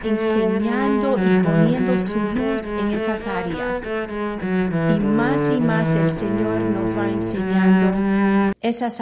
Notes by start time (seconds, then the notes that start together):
0.03 A3
0.60 G#3
1.16 F#3
1.44 E3
1.79 F#3
2.06 G#3
2.38 A3
2.63 G#3
2.94 A3
3.21 A#3
3.52 B3
3.84 A3
4.08 G#3
4.41 F#3
4.71 E3
5.01 D3
5.59 E3
6.16 A2
7.37 F#3
7.93 G3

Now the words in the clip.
enseñando y poniendo su luz en esas áreas. Y más y más el Señor nos va enseñando esas